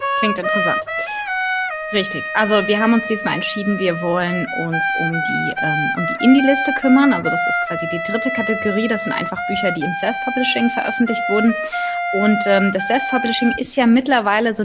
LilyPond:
\new Staff \with { instrumentName = "trumpet" } { \time 4/4 \tempo 4 = 141 cis''4 dis''4 e''8 gis''8 fis''4 | dis''1~ | dis''2 e''8 fis''8 g''4 | fis''4 g''4 e''8 f''8 g''4 |
f''8 e''8 f''4 e''2~ | e''2 f''4 g''4~ | g''2 f''4 dis''8 f''8~ | f''2 g''2 | }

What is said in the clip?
klingt interessant. Richtig. Also wir haben uns diesmal entschieden, wir wollen uns um die ähm, um die Indie-Liste kümmern. Also das ist quasi die dritte Kategorie. Das sind einfach Bücher, die im Self-Publishing veröffentlicht wurden. Und ähm, das Self-Publishing ist ja mittlerweile so